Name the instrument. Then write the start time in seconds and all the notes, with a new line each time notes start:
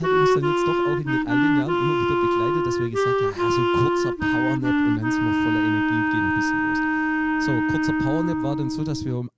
clarinet
0.01 F#4
0.39 F4
1.03 D#4
1.26 D4
1.65 F4
2.91 G4
3.35 F4
4.16 D#4
4.60 D4
4.99 D#4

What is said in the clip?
hat uns dann jetzt doch auch in den all den Jahren immer wieder begleitet, dass wir gesagt haben, ah, so ein kurzer Powernap und dann sind wir voller Energie und gehen noch ein bisschen los. So, kurzer Powernap war dann so, dass wir um